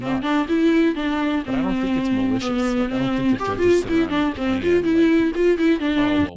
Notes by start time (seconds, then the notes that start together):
0.01 C4
0.22 D4
0.48 E4
0.95 D4
1.45 C4
2.41 B3
2.89 C4
3.38 G4
3.58 F4
3.88 E4
4.09 D4
4.37 C4
4.62 F4
4.83 E4
5.35 F4
5.58 E4
5.79 D4